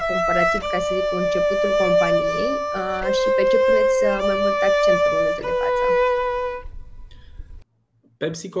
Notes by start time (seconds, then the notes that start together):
0.00 E5
0.61 D5
3.03 C5
4.19 D5
5.42 B4